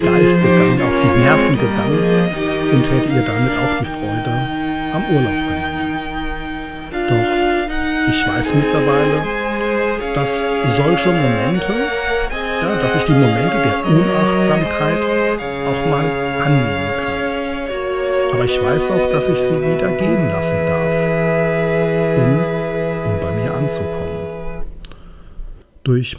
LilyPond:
<<
  \new Staff \with { instrumentName = "violin" } { \time 4/4 \tempo 4 = 78 c''4 cis''4 dis''2 | f''4 g''2.~ | g''4 f''4 fis''4 gis''4~ | gis''4 f''2 fis''4 |
gis''8 fis''8 f''4 dis''2 | f''2. cis''4 | dis''4. e''2~ e''8~ | e''1 | }
  \new Staff \with { instrumentName = "violin" } { \time 4/4 gis'8 g'8 f'4 ais'8 gis'8 g'4 | ais'1~ | ais'2. gis'4 | c''4 cis''2. |
dis''4. cis''4. c''4 | cis''1 | b'1~ | b'1 | }
  \new Staff \with { instrumentName = "viola" } { \time 4/4 f'8 dis'8 cis'8 c'8 ais4 dis'4~ | dis'8 d'8 dis'2.~ | dis'4 f'4 dis'2 | gis'2. ais'4 |
gis'2 ais'4 gis'4~ | gis'2. fis'4~ | fis'2 gis'2~ | gis'1 | }
  \new Staff \with { instrumentName = "cello" } { \time 4/4 f4 ais8 gis8 g8 f8 dis4 | ais4 dis2.~ | dis4 d'4 dis'8. ais16 c'4 | gis4 cis'4. c'8 ais4 |
c'4 cis'4 fis4 gis4 | cis2 cis'4 ais4 | b4 b,4 e2~ | e1 | }
>>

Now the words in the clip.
Geist gegangen, auf die Nerven gegangen und hätte ihr damit auch die Freude am Urlaub genommen. Doch ich weiß mittlerweile, dass solche Momente, ja, dass ich die Momente der Unachtsamkeit auch mal annehmen kann. Aber ich weiß auch, dass ich sie wieder gehen lassen darf, um, um bei mir anzukommen. Durch